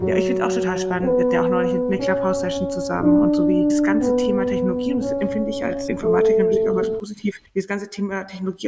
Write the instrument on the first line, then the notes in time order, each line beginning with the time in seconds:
tuba
0.00 F#3
1.01 B3
1.98 C#4
3.02 D4
4.00 B3
5.00 C#4
6.01 A3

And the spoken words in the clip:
Ja, ich finde es auch total spannend. Wir hatten ja auch neulich eine Clubhouse-Session zusammen und so wie das ganze Thema Technologie, und das empfinde ich als Informatikerin natürlich auch als positiv, wie das ganze Thema Technologie